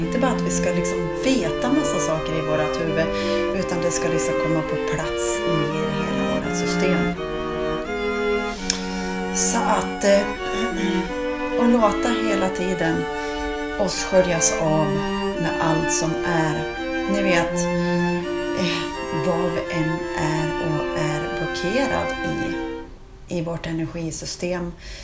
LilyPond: <<
  \new Staff \with { instrumentName = "violin" } { \time 4/4 \tempo 4 = 84 c''2 d''4 dis''4 | d''4 c''2 d''4 | dis''4 f''4 dis''4 f''4 | fis''1~ |
fis''8 e''4 fis''2 g''8~ | g''8 ais''4 a''4 g''4.~ | g''8 a''4 ais''2 a''8~ | a''4. g''2~ g''8 | }
  \new Staff \with { instrumentName = "violin" } { \time 4/4 a'2~ a'8 b'8 c''4 | b'4 g'4. a'8 ais'4~ | ais'4 gis'4 fis'4 gis'4 | ais'2 b'8 cis''8 ais'8 b'8~ |
b'8 a'2. ais'8 | c''8 d''2. c''8~ | c''4. d''4 c''4.~ | c''8 d''4. c''4. ais'8 | }
  \new Staff \with { instrumentName = "viola" } { \time 4/4 c'4 f'2 g'4~ | g'8 f'8 dis'2 f'4 | ais8 c'8 d'4 ais4 b4 | cis'2~ cis'8 fis'8 e'8 d'8~ |
d'8 e'4 d'2~ d'8~ | d'8 g'4 f'2 e'8~ | e'8 f'2 g'4 f'8~ | f'2. e'4 | }
  \new Staff \with { instrumentName = "cello" } { \time 4/4 f4. dis8 d4 c4 | g,4 c4 c'4 ais8 gis8 | g4 f4 dis4 gis4 | fis2 gis8 ais8 fis8 b8~ |
b8 cis'4 d'2 ais8 | a8 g4 d'4 ais4 c'8~ | c'8 f4 d'4 e'4 f'8 | e'8 d'8 c'8 ais8 c'2 | }
>>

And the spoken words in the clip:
Inte bara att vi ska liksom veta massa saker i vårt huvud utan det ska liksom komma på plats ner i hela vårt system. Så att... Eh, och låta hela tiden oss sköljas av med allt som är. Ni vet, Eh, vad vi än är och är blockerad i, i vårt energisystem,